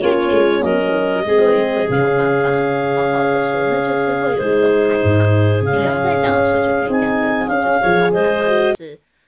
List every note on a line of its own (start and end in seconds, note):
0.00 0.32 A#3
0.00 1.25 C#4
0.00 0.62 F4
0.00 0.62 C#5
0.32 0.62 G#3
0.62 1.25 F#3
0.62 1.24 A#4
0.62 1.88 D#5
1.25 1.88 G#3
1.25 1.88 C4
1.25 7.80 G#4
1.88 4.39 C#3
1.88 4.38 C#4
1.88 4.37 F5
4.37 5.02 G#3
4.37 5.63 D#4
4.37 5.62 C5
5.03 5.61 G#2
5.61 6.24 C#3
5.61 6.85 C#4
5.61 6.89 F5
6.27 6.88 C#4
6.85 7.48 C4
6.85 7.48 D#4
6.85 7.47 G#5
7.47 7.79 C#4
7.47 7.81 C#4
7.47 8.10 F5
7.80 8.15 F3
7.80 8.43 G#4
7.80 8.11 C#5
8.12 8.75 G#3
8.12 8.75 C5
8.12 8.75 D#5
8.46 8.75 F#4